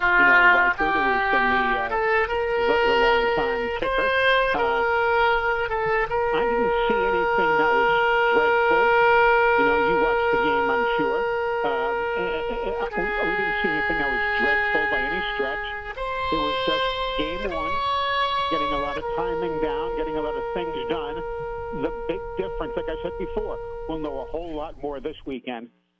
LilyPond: \new Staff \with { instrumentName = "oboe" } { \time 4/4 \tempo 4 = 79 f'4 g'4. a'8 ais'4~ | ais'4 c''4 ais'4. a'8 | ais'1~ | ais'1~ |
ais'4 gis'2.~ | gis'4 c''2 cis''4~ | cis''4 ais'2.~ | ais'1 | }